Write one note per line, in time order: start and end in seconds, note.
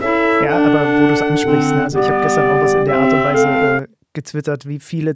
0.00 0.48 C#4
0.00 0.48 E4
0.00 1.90 A4
0.00 0.48 E5
0.48 1.43 D4
0.48 1.91 F#5
1.43 1.92 D3
1.43 1.91 C4
1.91 2.87 G3
1.91 2.86 B3
1.91 3.30 G4
1.91 2.87 D5
2.87 3.79 C4
2.87 3.33 C4
2.87 3.34 E5
3.30 3.79 A3
3.30 3.77 A4
3.30 3.79 F5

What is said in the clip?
Ja, aber wo du es ansprichst, ne? also ich habe gestern auch was in der Art und Weise äh, getwittert, wie viele